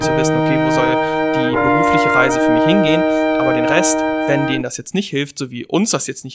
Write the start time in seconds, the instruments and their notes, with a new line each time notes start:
0.00 tuba D#3, trombone D#4, horn A#4, trumpet G5
0.76 tuba D#4
1.54 tuba D4, trombone F4, trumpet F5
2.26 trombone D#4, tuba D#4, trumpet G5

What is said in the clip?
zu wissen, okay, wo soll die berufliche Reise für mich hingehen. Aber den Rest, wenn denen das jetzt nicht hilft, so wie uns das jetzt nicht